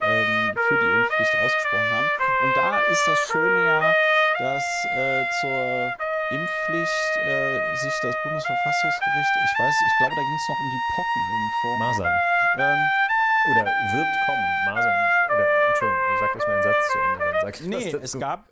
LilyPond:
\new Staff \with { instrumentName = "trumpet" } { \time 4/4 \tempo 4 = 110 dis''4 ais'4 dis''4 d''4 | c''4 d''4 ais'4 dis''4 | f''2. dis''4~ | dis''2.~ dis''8 f''8~ |
f''8 g''4 a''4 ais''4.~ | ais''2 f''4 g''4 | a''4 g''2 f''4 | d''4 c''4 d''4 c''8 d''16 dis''16 | }